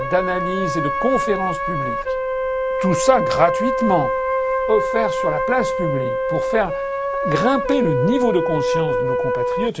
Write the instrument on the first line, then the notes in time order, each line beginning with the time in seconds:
flute
0.00 C#5
2.04 C5
6.67 C#5
7.65 B4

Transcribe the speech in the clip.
d'analyse et de conférences publiques, tout ça gratuitement, offert sur la place publique pour faire grimper le niveau de conscience de nos compatriotes